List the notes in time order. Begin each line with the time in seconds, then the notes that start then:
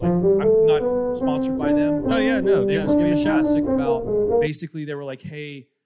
0.01 F3
0.22 G3
0.41 A3
0.79 B3
1.20 C4
1.62 D4
2.04 C4
2.43 G3
2.86 D4
3.24 D#4
3.43 D4
3.66 C4
3.85 A#3
4.06 G#3
4.29 A#3